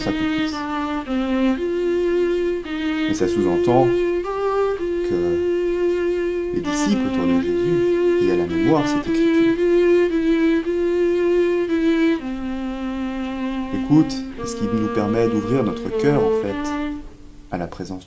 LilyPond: \new Staff \with { instrumentName = "viola" } { \time 4/4 \tempo 4 = 113 dis'4 d'4 c'4 f'4~ | f'4 dis'4 f'2 | g'4 f'2.~ | f'8 d'8 c'4 f'2 |
e'8 d'8 e'4 f'4 e'4 | f'2 e'4 c'4~ | c'2. ais4~ | ais2 a4 d'4 | }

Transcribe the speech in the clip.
s'accomplisse. Mais ça sous-entend que les disciples autour de Jésus aient à la mémoire cette écriture. L'écoute est ce qui nous permet d'ouvrir notre cœur, en fait, à la présence